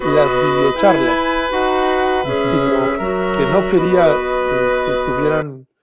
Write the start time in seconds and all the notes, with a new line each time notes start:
0.00 B3 F#4 B4 D#5
0.73 E4 G#5
1.49 D#4 F#4 F#5
2.24 C#4 G#4 E5
2.98 F#3 F#4 A#4
3.75 B3 B4 D#5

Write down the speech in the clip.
las videocharlas, sino que no quería que estuvieran